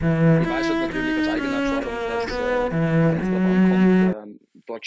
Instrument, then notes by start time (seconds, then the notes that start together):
cello
0.01 E3
0.44 E4
0.92 D#4
1.38 C#4
1.82 A#3
2.29 B3
2.71 E3
3.21 F#3